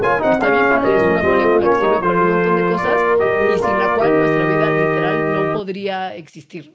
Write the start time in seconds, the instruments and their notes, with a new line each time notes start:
0.00 tuba A#3, trombone F4, horn C#5, trumpet G#5
0.19 tuba C4, trombone D#4, horn D#5, trumpet F#5
0.39 tuba C#4, trombone C#4, horn G#4, trumpet F5
0.82 tuba G3, horn A#4, trumpet D#5
1.00 tuba F3
1.22 tuba G3, trombone C4, horn F4
1.41 tuba A3
1.61 tuba A#3, trombone C#4, trumpet C#5
1.78 trombone D#4, horn G4
2.01 tuba F3, trombone F4, horn A4, trumpet C5
2.77 horn A#4, trumpet D5
2.83 tuba A#3
3.19 tuba G3, trombone G4, trumpet D#5
3.39 tuba G#3
3.61 tuba A#3, trombone F4, trumpet D5
3.99 tuba D#3, trombone G4, trumpet D#5